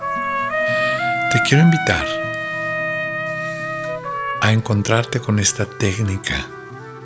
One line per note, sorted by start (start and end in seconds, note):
0.00 0.50 C#5
0.50 0.98 D#5
0.98 1.49 F5
1.52 2.00 F#5
2.00 4.01 D#5
4.03 4.53 C#5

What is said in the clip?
Te quiero invitar a encontrarte con esta técnica